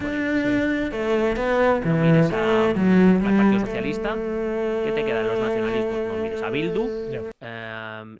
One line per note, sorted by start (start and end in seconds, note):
0.00 0.91 D4
0.91 1.36 A3
1.36 1.82 B3
1.84 2.30 E3
2.30 2.75 A3
2.75 3.20 F#3
3.20 3.65 G3
3.65 7.32 A3